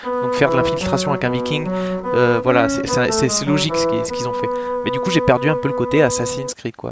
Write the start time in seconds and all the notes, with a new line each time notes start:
0.03 B3
0.42 E3
0.80 F#3
1.24 B2
1.64 F#3
2.02 B3
2.44 C#4
2.87 B3
3.07 A3
3.26 G#3
3.45 F#3
3.67 E3
4.07 B3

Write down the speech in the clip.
Donc faire de l'infiltration avec un Viking, euh, voilà, c'est- logique ce qu'ils ont fait. Mais du coup, j'ai perdu un peu le côté Assassin's Creed, quoi.